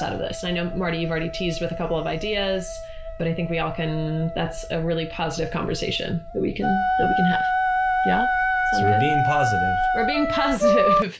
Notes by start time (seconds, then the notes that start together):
0.00 E5
6.60 F#5
10.13 E5
10.60 D5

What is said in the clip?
out of this. I know marty you've already teased with a couple of ideas but i think we all can that's a really positive conversation that we can that we can have yeah So we're good? being positive. we're being positive